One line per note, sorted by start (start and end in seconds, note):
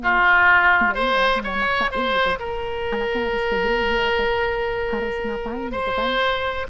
0.03 0.94 F4
0.94 1.42 C5
1.43 1.91 C#5
1.91 2.39 C5
2.39 5.71 A#4
5.71 6.67 C5